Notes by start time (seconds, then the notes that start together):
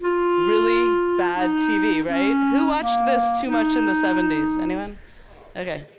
0.00 F4
1.35 D#4
2.07 C#4
2.79 A#3
3.45 D#4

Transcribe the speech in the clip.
really bad tv right? Who watched this too much in the 70s anyone? Okay.